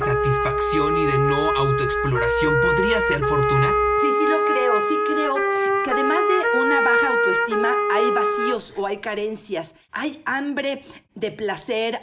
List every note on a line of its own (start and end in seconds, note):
0.00 2.14 G#4
2.14 3.20 A#4
3.20 5.35 G#4
5.35 5.88 G4
5.90 6.42 G#4
6.42 7.50 A#4
7.50 8.58 G#4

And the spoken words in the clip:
satisfacción y de no autoexploración podría ser fortuna? Sí, sí lo creo, sí creo que además de una baja autoestima hay vacíos o hay carencias, hay hambre de placer,